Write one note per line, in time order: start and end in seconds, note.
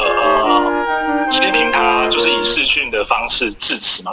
0.00 0.23 F4
0.00 0.22 G#4
0.00 0.44 C5
0.00 0.43 G#5
0.22 0.42 D#4
0.22 0.43 G4
0.42 0.85 D4
0.42 0.85 F4
0.42 1.26 A#4
0.42 0.65 A#5
0.67 0.85 G#5
0.85 1.71 D#4
0.85 1.06 D#4
0.85 1.71 G5
1.06 1.27 D4
1.26 1.49 C4
1.26 2.12 C5
1.51 1.73 A#3
1.71 2.14 A3
1.71 2.57 F4
1.71 1.94 F5
1.94 2.15 D#5
2.14 2.57 A#3
2.14 2.57 A#4
2.14 2.59 C#5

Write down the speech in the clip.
呃，习近平他就是以视讯的方式致辞嘛。